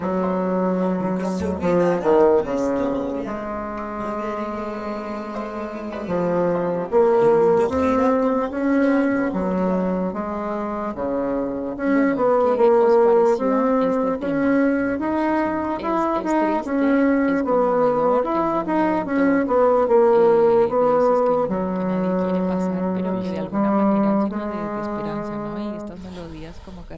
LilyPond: \new Staff \with { instrumentName = "bassoon" } { \time 4/4 \tempo 4 = 74 fis2 f8 dis8 cis4 | gis2.~ gis8 f8~ | f8 ais4 c'4 cis'4 fis8~ | fis8 gis4 cis4 cis'8 b8 ais8~ |
ais8 c'4 cis'4 dis'4 e'8 | dis'8 cis'4 b4 e'8 dis'8 cis'8 | b8 ais4 b4 fis4.~ | fis4 g4 gis2 | }